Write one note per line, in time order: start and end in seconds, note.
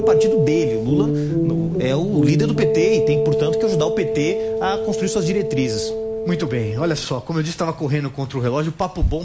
0.00 0.86 A3
0.87 1.29 D3
1.29 1.71 E3
1.71 2.11 F#3
2.11 2.54 D3
2.54 7.04 A3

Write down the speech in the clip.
o partido dele. Lula é o líder do PT e tem, portanto, que ajudar o PT a construir suas diretrizes. Muito bem, olha só, como eu disse, estava correndo contra o relógio, o papo bom